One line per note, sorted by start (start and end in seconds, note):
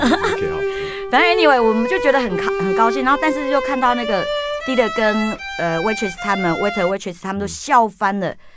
0.02 1.16 G4
1.16 1.54 A4
1.56 2.29 B4
2.29 3.06 G4
3.09 3.84 C5
3.84 4.60 D5
4.60 5.37 E5
5.38 6.15 G5
6.17 6.92 F5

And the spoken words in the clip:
，OK 好，反正 anyway，我们就觉得很高很高兴，然后但是又看到那个 低了跟呃 waitress 他们 waiter waitress 他们都笑翻了。